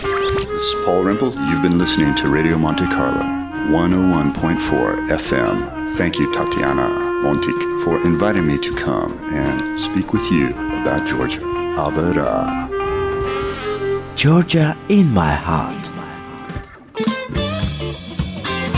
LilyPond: \new Staff \with { instrumentName = "clarinet" } { \time 4/4 \tempo 4 = 137 g'4 gis'2 cis'4 | dis'2 cis'2 | dis'4 cis'4 dis'2 | f'4 dis'4 f'2~ |
f'1~ | f'4 dis'2 f'4 | dis'2 f'4 dis'8 d'8 | c'4 g'2 gis'8 g'8 | }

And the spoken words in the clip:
This is Paul Rimple. You've been listening to Radio Monte Carlo. 101.4 FM. Thank you, Tatiana Montik, for inviting me to come and speak with you about Georgia. Alberta. Georgia in my heart.